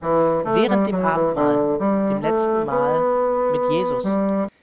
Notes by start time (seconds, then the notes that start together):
0.02 E3
0.44 A3
0.67 G3
0.91 F#3
1.12 E3
1.34 D3
1.78 G3
2.21 A3
2.69 B3
4.03 G3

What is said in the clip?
Während dem Abendmahl, dem letzten Mal mit Jesus,